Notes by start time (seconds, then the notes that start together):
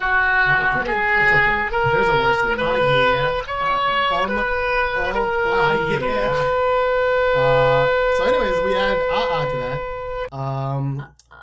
0.00 F#4
0.86 G#4
1.71 A#4
2.57 B4
3.47 C#5
4.28 B4
5.14 A#4
6.01 B4